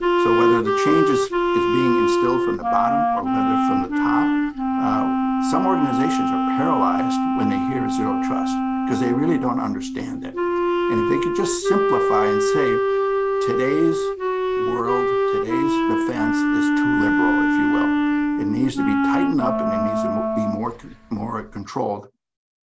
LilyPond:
\new Staff \with { instrumentName = "clarinet" } { \time 4/4 \tempo 4 = 93 f'4 g'4 f'2 | ais4 c'4 d'4 c'4~ | c'1~ | c'1 |
f'2 g'2~ | g'2 fis'4 g'4 | e'4 d'2.~ | d'4 cis'4 a2 | }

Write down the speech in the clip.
So whether the change is, is being instilled from the bottom or whether from the top, uh, some organizations are paralyzed when they hear zero trust because they really don't understand it. And if they could just simplify and say, today's world, today's defense is too liberal, if you will. It needs to be tightened up and it needs to be more, more controlled.